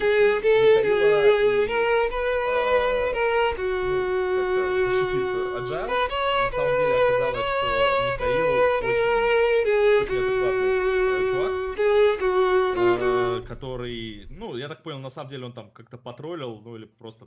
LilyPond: \new Staff \with { instrumentName = "violin" } { \time 4/4 \tempo 4 = 143 gis'4 a'4 gis'2 | ais'4 b'2~ b'8 ais'8~ | ais'8 fis'2.~ fis'8~ | fis'2 b'8 cis''4 b'8~ |
b'4. cis''2 b'8~ | b'4 ais'2 gis'4 | fis'1 | gis'4 fis'4. f'8 fis'4 | }